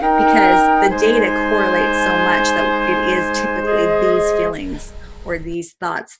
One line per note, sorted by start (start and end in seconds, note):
0.00 0.89 D#4
0.00 3.63 D#4
0.00 0.90 A#4
0.00 0.90 G5
0.89 4.53 G#3
0.89 4.53 C5
0.89 3.62 G#5
3.63 4.54 G#4
3.63 4.54 D#5